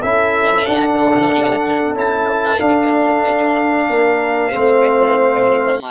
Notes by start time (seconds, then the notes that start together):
0.00 C#4 E4 A4 E5
0.65 D4 F#5
1.93 C#4 E4 A5
2.58 D4 F5
3.89 A#3 A#4
4.52 A3 C4 C5